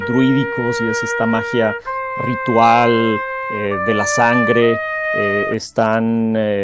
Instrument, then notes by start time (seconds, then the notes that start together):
trumpet
0.00 A#4
1.85 C5
3.69 D5
4.62 D#5